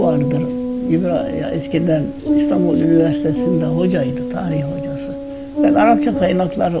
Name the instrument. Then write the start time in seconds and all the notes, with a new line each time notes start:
tuba
0.00 B3
1.11 C#4
2.25 D4
3.35 B3
4.45 C#4
5.55 D4
6.12 C#4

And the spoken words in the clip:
vardır. İbra- ya eskiden İstanbul Üniversitesi'nde hocaydı, tarih hocası. Ben Arapça kaynakları